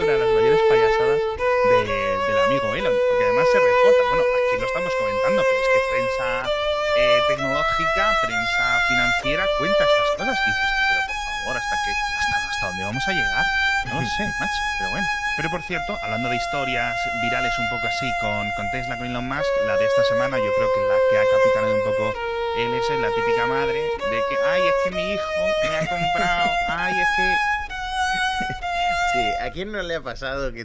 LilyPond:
\new Staff \with { instrumentName = "violin" } { \time 4/4 \tempo 4 = 65 a'4. b'8 cis''4 b'4~ | b'4 c''2 d''4 | e''4 f''4 d''4 g''4 | gis''2 g''4 gis''4~ |
gis''4 f''2.~ | f''4 cis''4 c''2 | ais'2 cis''4 dis''4 | f''4 gis''4 fis''4 f''4 | }